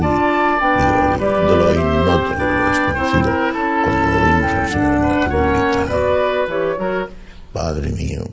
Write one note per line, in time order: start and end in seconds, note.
0.00 0.60 D4
0.00 0.59 F4
0.00 1.18 D5
0.00 0.59 A5
0.59 1.19 B3
0.59 1.17 D4
0.59 1.19 G5
1.18 1.77 G3
1.18 2.34 G4
1.18 1.76 B4
1.18 1.75 D5
1.75 2.36 C4
1.75 2.35 C5
1.75 2.05 E5
2.07 3.53 G5
2.34 2.95 B3
2.34 2.93 D4
2.34 2.94 D5
2.94 3.54 C4
2.94 4.72 E4
2.94 3.23 C5
3.25 3.53 A#4
3.53 4.71 C#4
3.53 5.00 A4
3.53 4.41 A5
4.41 4.68 G5
4.68 5.30 D4
4.68 5.31 D4
4.68 5.86 F#5
5.02 5.29 B4
5.29 5.88 A#3
5.29 5.89 C#4
5.29 5.87 C#5
5.87 6.47 B3
5.87 6.48 F#4
5.87 6.75 B4
5.87 6.47 D5
6.47 6.76 E3
6.47 6.76 G4
6.47 7.08 C#5
6.76 7.07 F#3
6.76 7.05 F#4
6.76 7.09 A#4